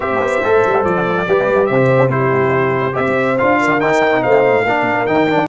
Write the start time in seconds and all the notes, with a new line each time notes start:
0.00 C4 G4 C5 E5
0.20 B3
0.43 A3 A4
0.65 G3
0.84 F3 D5
1.27 G3 G4 B4
1.66 C3 C5 E5
2.10 E4 G4 C5
2.93 C4 G4 C5 E5
3.38 D4 F4 F5
3.60 A#4
3.80 D#4 G5
4.22 A3 C5 F5
4.62 A#3 D4 A#4
5.06 D#3 D#4 G5
5.28 D4